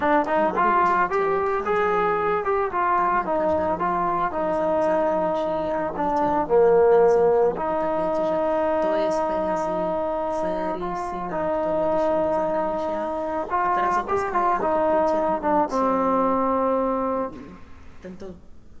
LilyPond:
\new Staff \with { instrumentName = "trombone" } { \time 4/4 \tempo 4 = 111 d'8 dis'8 f'4 g'4 gis'4~ | gis'8 g'8 f'4 dis'4 f'4 | dis'2. d'4 | ais2 dis'2~ |
dis'1 | f'4 dis'2.~ | dis'4 f'4 g'8 f'8 dis'4~ | dis'8 d'8 c'2. | }